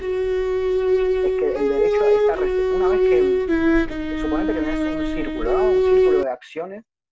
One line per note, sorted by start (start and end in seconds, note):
0.00 1.55 F#4
1.55 2.33 G#4
2.34 3.48 F#4
3.48 3.87 E4
3.89 5.45 D#4
5.45 6.23 F#4